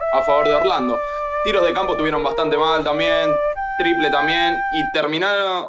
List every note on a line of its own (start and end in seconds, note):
0.00 0.68 E5
0.68 2.10 D5
2.11 2.82 A#4
2.84 3.54 D5
3.55 4.94 G5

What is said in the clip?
a favor de Orlando. Tiros de campo tuvieron bastante mal también, triple también, y terminaron,